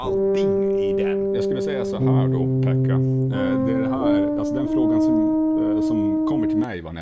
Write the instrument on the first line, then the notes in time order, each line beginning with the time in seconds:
tuba
0.03 G3
1.98 C3
3.31 C4
4.01 D4
4.65 D#4